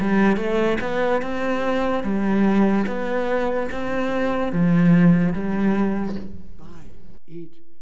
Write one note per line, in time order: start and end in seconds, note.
0.00 0.36 G3
0.36 0.77 A3
0.80 1.21 B3
1.21 2.03 C4
2.03 2.85 G3
2.87 3.69 B3
3.71 4.52 C4
4.52 5.33 F3
5.33 6.15 G3